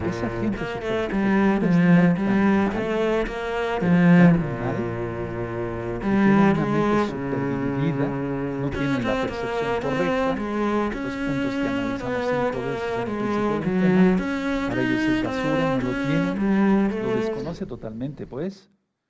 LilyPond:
\new Staff \with { instrumentName = "cello" } { \time 4/4 \tempo 4 = 110 ais,4 ais8 a8 g4 f4 | g4 a4 ais4 f4 | ais,2. g4 | gis4 cis2. |
cis'8 c'8 ais4 c'4 gis4 | cis'2 b4 ais4 | gis4 fis4 cis'4 dis'4 | c'4 cis'4 g4 a4 | }